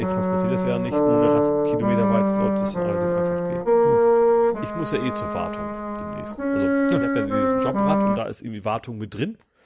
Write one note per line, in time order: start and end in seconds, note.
0.00 0.89 F#3
0.89 1.80 D3
1.81 2.71 G3
2.73 3.64 F3
3.64 4.53 A#3
4.53 6.35 G#3
6.37 7.28 C#4
7.29 7.73 C4
7.73 8.18 G3